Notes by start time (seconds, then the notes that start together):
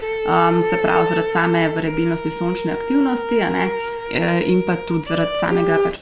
0.00 A4
1.85 A#4
5.05 D5
5.48 G4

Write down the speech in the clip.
um, se pravi zaradi same variabilnosti sončne aktivnosti, e, in pa tudi zaradi samega pač